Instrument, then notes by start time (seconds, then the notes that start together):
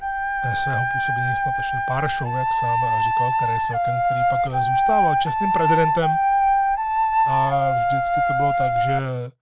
flute
0.00 G5
2.24 A5
3.72 F5
4.51 G5
5.24 A5
6.01 G5
6.76 A5
7.50 F5